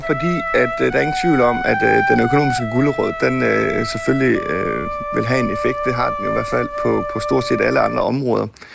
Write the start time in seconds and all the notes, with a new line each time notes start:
0.01 E5
0.89 F#5
1.72 G5
2.15 F#5
2.58 E5
4.33 D5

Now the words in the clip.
fordi at øh, der er ingen tvivl om, at øh, den økonomiske gulderåd, den øh, selvfølgelig øh, vil have en effekt. Det har den jo i hvert fald på, på stort set alle andre områder.